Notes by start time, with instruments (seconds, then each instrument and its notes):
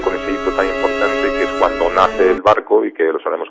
0.00 cello C#4, viola G#4, violin C#5 E5
1.90 cello A3, viola A4
2.16 viola G4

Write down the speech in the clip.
con ese hito tan importante que es cuando nace el barco y que lo sabemos